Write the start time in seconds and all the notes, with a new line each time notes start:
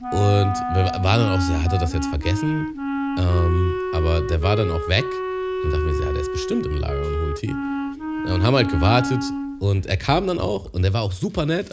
0.00 B3
1.09 C#4
1.62 B3
1.88 C#4
2.18 D#4
2.72 C#4
3.27 F#4
4.37 G#4
4.95 F#4
6.84 G#4
7.43 C#4
7.96 D#4
8.51 C#4